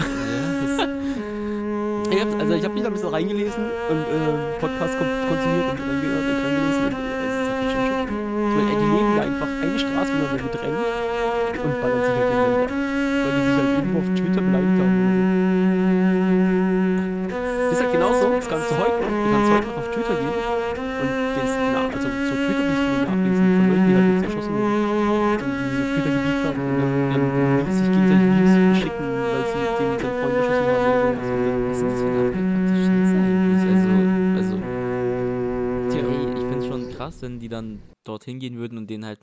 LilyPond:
\new Staff \with { instrumentName = "cello" } { \time 4/4 \tempo 4 = 52 cis'4 gis2 ais4 | c'4 cis'4 c'4 gis4 | cis'4 ais4 b4 cis'4 | fis2. b4 |
ais8 gis8 ais4 c'4 cis'4 | fis4 gis4 cis'4 cis4 | fis4 ais4 b4 b,4 | fis2 b,2 | }